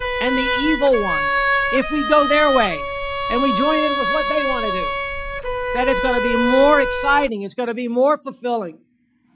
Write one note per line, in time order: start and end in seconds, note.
0.00 0.90 B4
0.92 1.80 C#5
1.80 2.69 D#5
2.69 5.42 C#5
5.43 7.25 B4